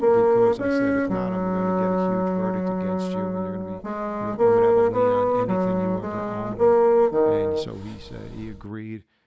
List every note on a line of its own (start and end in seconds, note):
0.00 0.55 A#3
0.58 1.08 C#4
1.08 3.81 F#3
3.83 4.37 G#3
4.37 4.91 A#3
4.92 5.46 B3
5.47 6.00 F#3
6.00 6.55 G#3
6.58 7.11 A#3
7.11 7.65 D#3